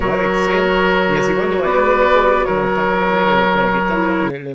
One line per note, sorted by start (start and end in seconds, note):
0.00 1.62 F#3
0.00 3.89 F#4
0.00 1.62 A#4
0.00 1.63 C#5
1.63 2.45 B3
1.63 2.46 B4
1.63 2.44 D5
2.44 4.30 F#3
2.44 4.30 A#4
2.44 4.29 C#5
3.91 4.30 E4